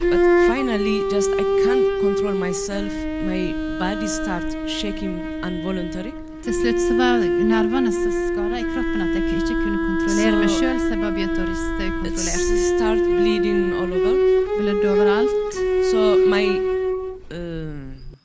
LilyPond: \new Staff \with { instrumentName = "viola" } { \time 4/4 \tempo 4 = 112 f'4 g'2.~ | g'4 dis'2.~ | dis'1 | f'1 |
e'1~ | e'2. f'4~ | f'2 fis'4 gis'4~ | gis'4 fis'2. | }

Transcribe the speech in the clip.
But finally, just I can't control myself. My body start shaking involuntary. Til slutt så var nervene så skada i kroppen at jeg ikke kunne kontrollere Så- meg sjøl, så jeg bare begynte å riste It ukontrollert. start bleeding all over. Blødde overalt. So my uh,